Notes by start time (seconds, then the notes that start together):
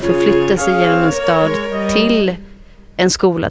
0.00 C#3 F4 G#4 C#5
0.56 C#4 G#4 C#5 F5
0.85 C4
1.09 A#3 A#4 C#5
1.42 G#3
1.70 G3 D#5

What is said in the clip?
förflyttar sig genom en stad till en skola